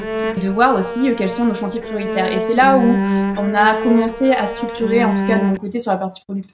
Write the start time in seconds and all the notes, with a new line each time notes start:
0.00 A3
0.34 A#3
1.83 A3
2.61 G3
3.36 A3
4.08 A#3
4.80 G3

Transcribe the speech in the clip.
et de voir aussi euh, quels sont nos chantiers prioritaires. Et c'est là où on a commencé à structurer, en tout cas de mon côté sur la partie Product